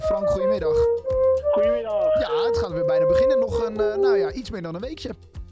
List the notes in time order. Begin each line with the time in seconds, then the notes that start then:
0.00 D#5
0.21 D5
0.38 C5
0.61 A#4
1.04 C5
1.42 D5
1.87 D#5
2.28 A#4
2.70 C5
3.50 A#4
3.75 G#4
3.93 G4